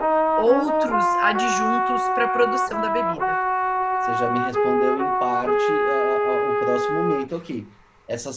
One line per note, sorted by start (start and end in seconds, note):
0.00 0.45 D#4
0.46 0.66 C#4
0.66 0.89 D#4
0.90 1.34 F4
1.34 2.71 F#4
2.71 3.17 E4
3.19 4.53 F#4
4.53 4.99 G#4
4.99 5.44 F#4
5.46 7.28 G#4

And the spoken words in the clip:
outros adjuntos para a produção da bebida. Você já me respondeu em parte o próximo mito aqui. Essas